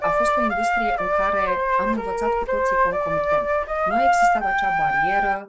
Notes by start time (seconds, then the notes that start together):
0.00 D5
0.49 F5
0.97 D5
1.46 C5
1.96 A#4
2.47 C5
2.92 D5
3.66 D#5
3.90 F5
4.39 G5